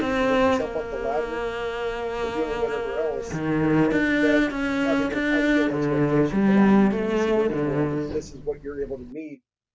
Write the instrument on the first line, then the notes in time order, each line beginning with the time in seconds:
cello
0.00 C4
0.60 A#3
3.32 D#3
3.91 D4
4.50 C#4
5.13 D4
5.70 D3
6.32 G3
6.91 A3
7.50 D3